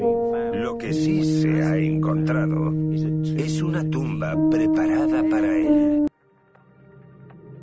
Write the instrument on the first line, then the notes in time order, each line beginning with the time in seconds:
tuba
0.00 A#3
0.86 D#3
4.33 D#4
5.64 D4